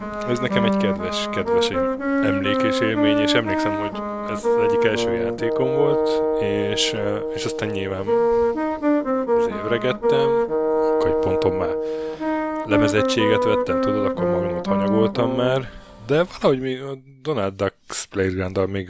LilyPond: \new Staff \with { instrumentName = "bassoon" } { \time 4/4 \tempo 4 = 123 gis4 g4 gis4 ais8 c'8 | cis'4 c'4 d'4 dis'4 | gis4 ais4 ais,4 dis4~ | dis1~ |
dis8 ais4 dis'8 d'8 c'8 ais8 gis8~ | gis8 ais4 dis2~ dis8~ | dis4 dis'4 d'8 c'8 b4 | c'4 f4 g4 c4 | }